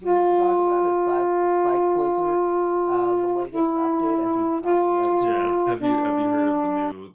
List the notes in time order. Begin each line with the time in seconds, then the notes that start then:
0.00 F4
3.49 E4
4.60 F4
5.77 D4